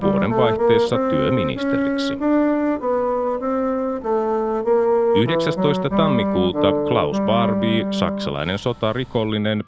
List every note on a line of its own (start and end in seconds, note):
0.00 0.28 G3
0.28 0.57 A3
0.57 0.88 A#3
0.91 1.53 C4
1.55 2.16 C#4
2.19 2.79 D4
2.79 3.39 B3
3.39 4.01 C4
4.02 4.64 A3
4.64 5.24 A#3
5.24 5.55 E3
5.55 5.86 F#3
5.90 6.51 G3
6.51 7.10 D3
7.10 8.34 G3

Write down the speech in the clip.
vuoden vaihteessa työministeriksi. 19. tammikuuta Klaus Barbie, saksalainen sotarikollinen,